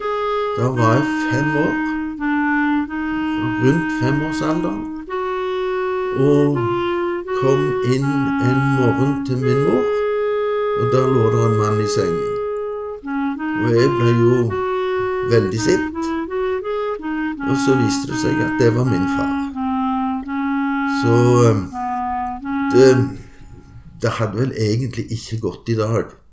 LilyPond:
\new Staff \with { instrumentName = "clarinet" } { \time 4/4 \tempo 4 = 83 gis'4 dis'2 d'4 | dis'2. fis'4~ | fis'4 f'4 fis'4 cis'4~ | cis'4 gis'2.~ |
gis'2 cis'8 dis'8 f'4 | fis'4. dis'8 e'8 fis'8 gis'8 dis'8 | cis'4 dis'4 cis'4 c'4 | cis'2 b4 cis'4 | }